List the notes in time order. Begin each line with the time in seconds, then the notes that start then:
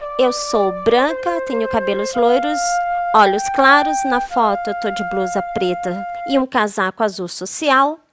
0.00 D5
1.08 C5
2.13 F5
3.21 G5
4.29 F5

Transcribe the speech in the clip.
eu sou branca, tenho cabelos loiros, olhos claros. Na foto eu tô de blusa preta e um casaco azul social.